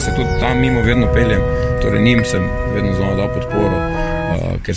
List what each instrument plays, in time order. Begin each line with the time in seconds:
0.00 tuba F#3, trombone F#4, horn A#4, trumpet F#5
0.88 tuba B3, horn B4, trumpet D#5
2.63 tuba B2
3.47 tuba E3, trombone E4, trumpet G#5
3.94 trombone D#4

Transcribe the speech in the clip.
se tudi tam mimo vedno peljem. Torej, njim sem vedno znova dal podporo, ker